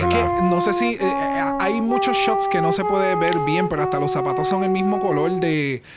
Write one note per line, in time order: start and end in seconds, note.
0.00 0.92 F4
0.95 1.86 C#4
1.86 2.77 G4
2.77 3.69 G#4
3.70 5.54 F#4